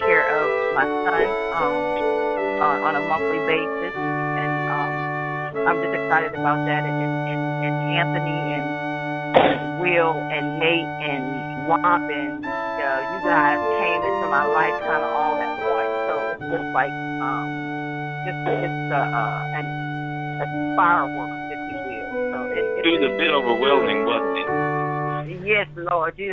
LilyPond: <<
  \new Staff \with { instrumentName = "trumpet" } { \time 4/4 \tempo 4 = 76 e''4 fis''2 e''4~ | e''8 d''2~ d''8 e''4 | fis''1~ | fis''2.~ fis''8. a''16~ |
a''4.~ a''16 ais''8 a''8 g''4~ g''16~ | g''8. fis''2.~ fis''16~ | fis''1~ | fis''4 e''4. d''4. | }
  \new Staff \with { instrumentName = "horn" } { \time 4/4 c''8 b'8 a'4 b'2 | a'1~ | a'1~ | a'1~ |
a'8. d''2. cis''16~ | cis''8. a'2.~ a'16~ | a'1 | b'2 a'2 | }
  \new Staff \with { instrumentName = "trombone" } { \time 4/4 a'8 g'8 fis'8 e'8 d'2 | cis'4 fis'2 cis'4 | d'1~ | d'2.~ d'8. e'16~ |
e'8. f'2 e'8 d'8 e'16~ | e'8. d'2.~ d'16~ | d'1~ | d'2 cis'4 fis'4 | }
  \new Staff \with { instrumentName = "tuba" } { \time 4/4 a4 d'8 cis'8 b8 a8 g4 | a4 d2 a4 | d1~ | d2~ d8. d'4 cis'16~ |
cis'8. d'8 a8 g8 a8 ais4 a16~ | a8. d2.~ d16~ | d2 d'4. cis'8 | b8 a8 g4 a4 d4 | }
>>